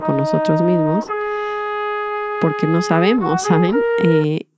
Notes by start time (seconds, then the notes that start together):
0.00 D#4
1.08 G#4
3.20 F#4
3.43 G#4
3.72 A#4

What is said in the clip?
con nosotros mismos, porque no sabemos, ¿saben? Eh,